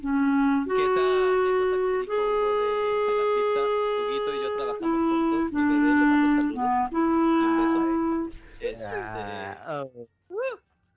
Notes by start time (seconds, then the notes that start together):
0.00 C#4
0.66 F#4
2.06 G#4
4.80 E4
5.51 D4
6.53 B3
6.91 E4